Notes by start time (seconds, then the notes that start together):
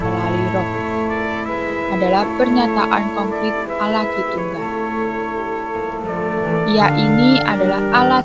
0.00 A2 E4 A4 C#5
0.73 A3
1.09 D5
1.45 G#3 B4 E5
2.18 A3 A4 C#5
3.30 D5
3.64 G#3 B4 E5
4.37 C#5
4.55 A3 A4
6.02 F3 A3 D5
6.40 E3
6.76 D3 D4 F5
7.48 G3 G4 A#4